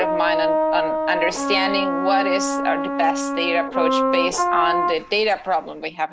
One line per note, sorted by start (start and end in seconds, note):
0.00 1.34 D#4
1.35 3.72 C#4
3.72 4.31 C4
4.36 4.96 F4